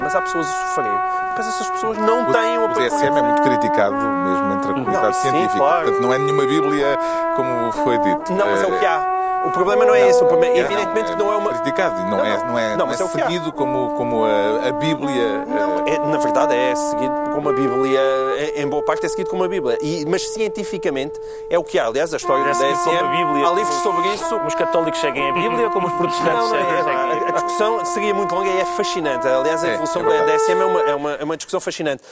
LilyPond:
\new Staff \with { instrumentName = "trombone" } { \time 4/4 \tempo 4 = 62 fis'2 e'4 d'4 | cis'4 fis'4 g'4 e'4 | d'8 e'8 fis'4 b4 e'4~ | e'2 d'4. cis'8 |
d'2 g'4 a'4~ | a'2. f'4~ | f'4 e'4 f'2~ | f'2 e'4 a'4 | }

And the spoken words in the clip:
mas há pessoas a sofrer. E depois essas pessoas não o, têm o apoio. O DSM é muito criticado mesmo entre a comunidade não, científica. Sim, claro. Portanto, não é nenhuma Bíblia, como foi dito. Não, mas é o que há. O problema não é não, esse. O problema, é, evidentemente que não é, uma. criticado. Não, não, é, não é, não, não é, é seguido como, como a, a Bíblia. Não, é, na verdade é seguido como a Bíblia. Em boa parte é seguido como a Bíblia. E, mas cientificamente é o que há. Aliás, a história é do DSM. Como a Bíblia, há livros sobre isso. Como os católicos seguem a Bíblia como os protestantes não, não, é, a, a discussão seria muito longa e é fascinante. Aliás, a evolução da DSM é uma, é, uma, é uma discussão fascinante.